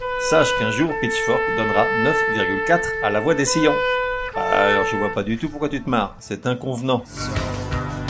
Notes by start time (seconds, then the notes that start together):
0.00 B4
0.88 A4
3.45 B4
4.33 A4